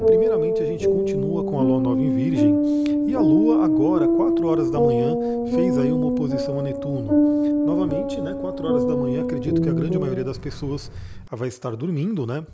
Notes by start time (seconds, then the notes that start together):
0.00 A3
0.81 G3
1.58 C4
2.35 D4
3.16 D#4
3.94 E4
4.75 A#3
5.50 B3
6.28 C#4
7.08 D4
7.87 C#4
8.66 B3
9.47 E3
9.88 F#3